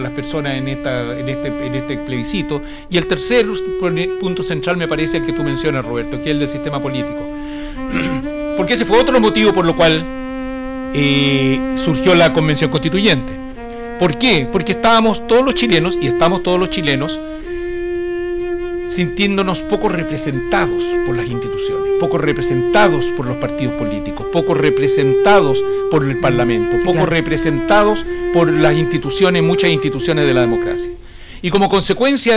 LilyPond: \new Staff \with { instrumentName = "viola" } { \time 4/4 \tempo 4 = 62 d'2. fis'4~ | fis'4 e'4 d'2 | c'8 d'8 e'4 c'2~ | c'2 ais2 |
f'4 dis'4 f'2 | dis'4 f'4 g'4 f'4 | d'4 g'2 f'4 | e'4 f'4 g'4 f'4 | }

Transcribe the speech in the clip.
las personas en, esta, en, este, en este plebiscito. Y el tercer punto central me parece el que tú mencionas, Roberto, que es el del sistema político. Porque ese fue otro motivo por lo cual eh, surgió la convención constituyente. ¿Por qué? Porque estábamos todos los chilenos, y estamos todos los chilenos, sintiéndonos poco representados por las instituciones, poco representados por los partidos políticos, poco representados por el Parlamento, poco representados por las instituciones, muchas instituciones de la democracia. Y como consecuencia